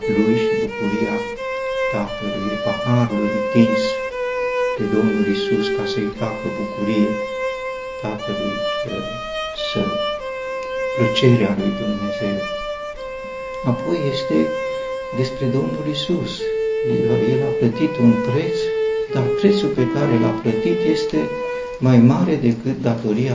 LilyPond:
\new Staff \with { instrumentName = "violin" } { \time 4/4 \tempo 4 = 88 a'4 ais'4 c''4 d''4~ | d''8 c''4. b'4 g'4~ | g'4 c''2. | d''4 dis''4 d''4 c''4~ |
c''4 d''2 c''4~ | c''1 | a'2 b'4 a'4 | gis'4 e'4 a'4 b'4 | }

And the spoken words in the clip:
Lui și bucuria Tatălui, paharul întins de Domnul Isus ca să-i facă bucurie Tatălui Său, plăcerea lui Dumnezeu. Apoi este despre Domnul Isus. El a plătit un preț, dar prețul pe care l-a plătit este mai mare decât datoria